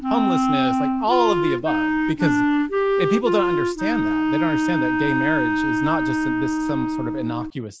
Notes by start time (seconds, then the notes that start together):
0.00 C4
1.07 F4
1.62 D#4
2.16 D4
2.69 G4
3.23 F4
3.75 D#4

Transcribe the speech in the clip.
homelessness like all of the above because and people don't understand that they don't understand that gay marriage is not just this some sort of innocuous